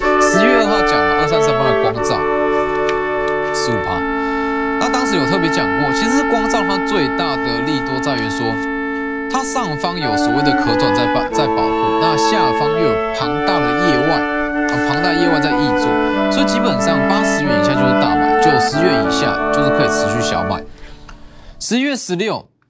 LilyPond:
<<
  \new Staff \with { instrumentName = "flute" } { \time 4/4 \tempo 4 = 93 d''8 e''8 fis''4 e''4 d''4~ | d''2 e''2~ | e''1~ | e''2.~ e''8 fis''8~ |
fis''8 gis''4 a''2~ a''16 e''16~ | e''8 fis''2.~ fis''8~ | fis''4 e''2 d''8 e''8 | fis''4 e''8 d''2~ d''8 | }
  \new Staff \with { instrumentName = "oboe" } { \time 4/4 a'4 d''4 cis''4 a'4~ | a'1~ | a'1~ | a'1~ |
a'8 b'4 cis''2~ cis''8~ | cis''8 d''2 a'4. | b'2 a'4. b'8 | a'4 g'8 fis'2~ fis'8 | }
  \new Staff \with { instrumentName = "clarinet" } { \time 4/4 fis'8 g'8 a'4. g'8 fis'4~ | fis'2 cis'2~ | cis'1~ | cis'2.~ cis'8 d'8~ |
d'4. e'2 a'8~ | a'2~ a'8 d'4.~ | d'2 cis'4 d'4~ | d'8 b8 cis'4 a2 | }
  \new Staff \with { instrumentName = "bassoon" } { \time 4/4 d'2 a4 d4~ | d2 a2~ | a1~ | a2.~ a8 d'8 |
cis'8 b4 a2~ a8~ | a8 d'2. cis'8 | b8 a8 g2 fis8 g8 | a4 a,4 d2 | }
>>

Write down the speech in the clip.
十月二号讲嘛，二三三八的光照十五趴。那当时有特别讲过，其实光照它最大的利多在于说，它上方有所谓的可转在保在保护，那下方又有庞大的业外啊，庞大业外在挹注，所以基本上八十元以下就是大买，九十元以下就是可以持续小买。十一月十六，